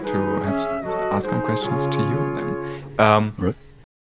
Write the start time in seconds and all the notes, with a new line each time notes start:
0.00 G#3 D#4 G#4 B4
0.42 C#4 E5
0.81 F#3 F#4 A4 D#5
1.21 G#3 D#4 G#4 C5
1.61 C#3 F4 C#5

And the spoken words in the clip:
to have ask some questions to you then. Um, Right.